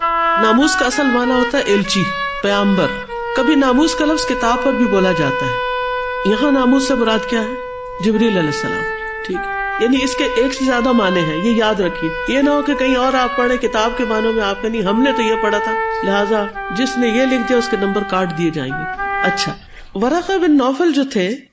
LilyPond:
\new Staff \with { instrumentName = "oboe" } { \time 4/4 \tempo 4 = 98 e'4 fis'8 gis'8 ais'8 b'8 cis''4 | b'4 ais'4 b'2~ | b'1~ | b'4~ b'16 a'2 g'8.~ |
g'16 b'4 c''2 b'8.~ | b'16 a'8 b'8 cis''4 b'4.~ b'16~ | b'16 a'2~ a'8. g'4~ | g'2~ g'8 fis'8 g'4 | }